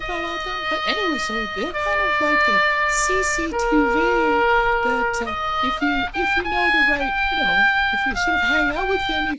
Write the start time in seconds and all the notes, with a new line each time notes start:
0.00 D#5
1.73 D5
3.51 A#4
5.25 D#5
5.80 F5
6.13 G5
6.44 G#5
6.99 G5
8.14 F5
8.75 G5